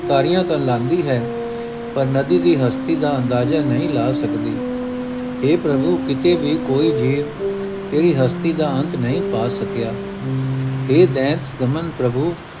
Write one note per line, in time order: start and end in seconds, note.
0.00 1.13 F4
1.15 2.25 A#3
2.25 3.39 C4
3.41 4.52 D4
4.52 5.66 B3
5.69 6.26 C4
6.26 6.77 B3
6.77 7.34 A3
7.37 7.93 G3
7.93 9.06 F3
9.07 10.20 G3
10.20 11.33 C3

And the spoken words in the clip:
ਤਾਰੀਆਂ ਤਾਂ ਲਾਂਦੀ ਹੈ ਪਰ ਨਦੀ ਦੀ ਹਸਤੀ ਦਾ ਅੰਦਾਜ਼ਾ ਨਹੀਂ ਲਾ ਸਕਦੀ हे ਪ੍ਰਭੂ ਕਿਤੇ ਵੀ ਕੋਈ ਜੀਵ ਤੇਰੀ ਹਸਤੀ ਦਾ ਅੰਤ ਨਹੀਂ ਪਾ ਸਕਿਆ हे ਦੈਂਤ ਦਮਨ ਪ੍ਰਭੂ